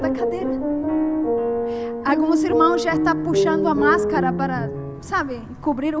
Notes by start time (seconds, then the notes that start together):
0.00 C4
0.18 A#3
0.41 C4
0.60 D4
0.82 D#4
1.24 A#3
2.07 D#4
2.49 A#3
2.89 D#3
3.31 G3
3.75 G#3
4.14 F3
4.55 C#3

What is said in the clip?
da cadeira. Alguns irmãos já estão puxando a máscara para, sabe, cobrir o